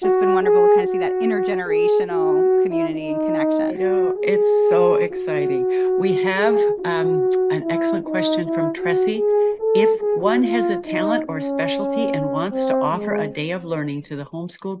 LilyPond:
\new Staff \with { instrumentName = "horn" } { \time 4/4 \tempo 4 = 144 fis'4 gis'4 fis'2 | gis'4 fis'4. e'8 dis'4~ | dis'4 fis'4 gis'2~ | gis'16 fis'2. gis'8.~ |
gis'16 fis'2 e'4 dis'8.~ | dis'16 e'8. fis'4 gis'4 a'4 | gis'8 fis'8 f'4 dis'4 cis'4~ | cis'2 c'4 gis4 | }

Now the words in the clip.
just been wonderful to kind of see that intergenerational community and connection. I know. It's so exciting. We have um, an excellent question from tressie if one has a talent or specialty and wants to offer a day of learning to the homeschool